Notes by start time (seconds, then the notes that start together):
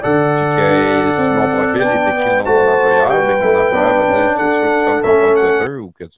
0.00 D3 A4 D5 F#5
0.67 D4
1.17 C4
1.78 B3 D4 G5
2.15 B3
2.44 A3 F#4 C5 A5
3.08 G3 B4 G5
3.39 A3 E4
3.72 B3 D4
4.07 C#4
4.35 D4 A4 F#5
5.02 A3 C#4 E5
5.35 F#5